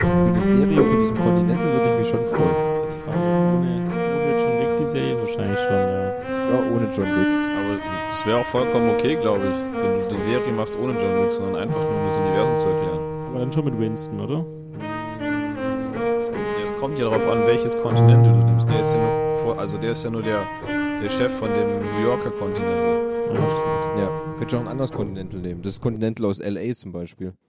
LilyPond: \new Staff \with { instrumentName = "double bass" } { \time 4/4 \tempo 4 = 77 f8 g8 a8 f8 ais4 dis4 | f4 ais2 b4 | c'4 d'4 dis'4 ais4 | c'8 ais8 gis4 ais4 dis4~ |
dis2. dis'8 d'8 | c'8 ais8 gis4 ais4 ais,4 | dis2 dis'8 d'8 c'8 ais8 | gis4 ais4 dis2 | }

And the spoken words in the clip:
über eine Serie von diesem Continental würde ich mich schon freuen. Das ist ja die Frage, ohne, ohne John Wick die Serie wahrscheinlich schon, ja. Ja, ohne John Wick. Aber das wäre auch vollkommen okay, glaube ich, wenn du die Serie machst ohne John Wick, sondern einfach nur um das Universum zu erklären. Aber dann schon mit Winston, oder? Ja, Es kommt ja darauf an, welches Continental du nimmst. Der ist ja nur, vor- also der ist ja nur der, der Chef von dem New Yorker Continental. Ja, stimmt. Ja, könnt ihr auch ein anderes Continental nehmen. Das Continental aus LA zum Beispiel.